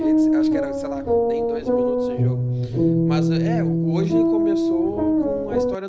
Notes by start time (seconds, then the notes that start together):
0.00 D#4
0.51 C#4
1.06 A#3
1.66 B3
2.17 B2
2.75 E3
4.09 E4
4.97 D#4
5.20 C#4
5.52 B3